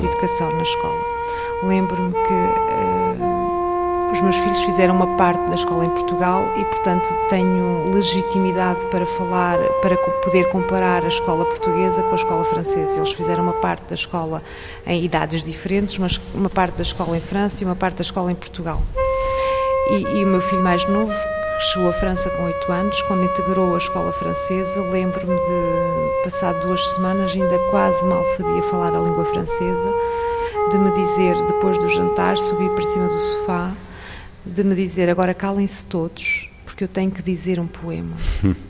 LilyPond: \new Staff \with { instrumentName = "saxophone" } { \time 4/4 \tempo 4 = 57 ais'2 a'4 f'4~ | f'2 a'4 ais'4~ | ais'4 c''4 ais'4 a'4 | g'8 a'8 ais'2.~ |
ais'2 c''4 cis''4 | dis''4 cis''2. | c''4 cis''4 c''4 gis'4 | ais'4 gis'2. | }